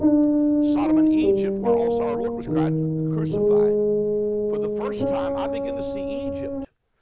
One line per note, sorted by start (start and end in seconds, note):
0.00 0.81 D4
0.81 1.22 D#4
1.22 1.62 G3
1.62 2.46 A#3
2.47 3.30 D#3
3.31 4.98 G#3
5.00 6.65 C#4